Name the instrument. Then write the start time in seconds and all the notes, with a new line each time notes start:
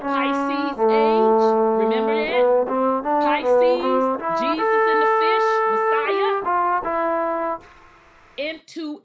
trombone
0.00 C#4
0.76 A3
2.29 B3
2.68 C4
3.03 D4
3.41 B3
3.81 C4
4.19 E4
4.58 A4
6.05 G4
6.45 F4
6.84 E4